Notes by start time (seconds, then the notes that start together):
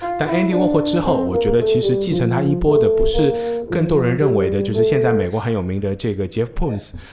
0.01 F4
0.26 E4
0.51 D4
1.04 C4
1.32 A#3
1.59 A3
1.82 G3
2.11 F3
2.66 A3
3.13 A#3
3.70 F3
4.19 G3
4.73 A3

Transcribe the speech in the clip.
但 Andy Warhol 之后，我觉得其实继承他衣钵的不是 更多人认为的，就是现在美国很有名的这个 Jeff Koons，